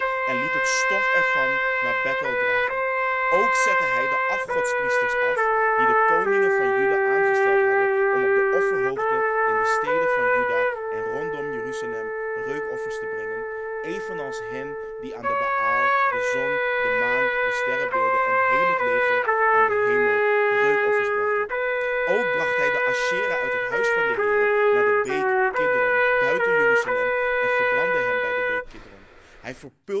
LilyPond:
\new Staff \with { instrumentName = "trumpet" } { \time 4/4 \tempo 4 = 67 c''2~ c''8 b'8 c''4~ | c''4 b'4 a'4 g'4~ | g'2 a'4 b'4 | a'1~ |
a'4 cis''4 b'2 | c''4 b'8 a'8 gis'2 | b'2~ b'8 ais'8 gis'4 | fis'8 b'4 ais'8 b'2 | }